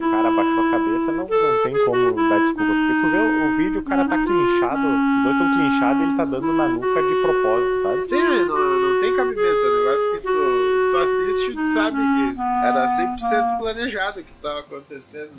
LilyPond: \new Staff \with { instrumentName = "clarinet" } { \time 4/4 \tempo 4 = 141 e'2. a'4 | gis'8 fis'8 e'4 dis'2~ | dis'4 cis'8 dis'8 f'4 cis'4~ | cis'2. e'4 |
fis'2. f'4 | fis'2 gis'2 | fis'2. dis'4 | cis'4 b2 ais4 | }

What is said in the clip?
cara abaixou a cabeça, não, não tem como dar desculpa. Porque tu vê o, o vídeo, o cara tá clinchado, os dois estão clinchados e ele tá dando na nuca de propósito, sabe? Sim, não, não tem cabimento. É um negócio que tu. Se tu assiste, tu sabe que era 100% planejado o que tava acontecendo.